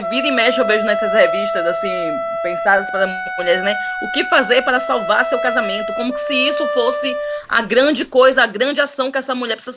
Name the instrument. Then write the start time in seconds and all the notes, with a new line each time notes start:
clarinet
0.00 E5
2.69 F#5
4.73 E5
6.08 D5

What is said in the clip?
Vira e mexe, eu vejo nessas revistas, assim, pensadas para mulheres, né? O que fazer para salvar seu casamento? Como que se isso fosse a grande coisa, a grande ação que essa mulher precisa